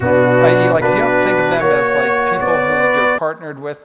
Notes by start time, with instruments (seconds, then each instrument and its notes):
0.00 tuba B2, trombone B3, horn D4, trumpet F#4
0.80 tuba B3, trombone D4, horn F#4, trumpet B4
1.59 tuba A#3, trombone F#4, trumpet C#5, horn C#5
2.40 tuba B3, trumpet D5
2.79 horn B4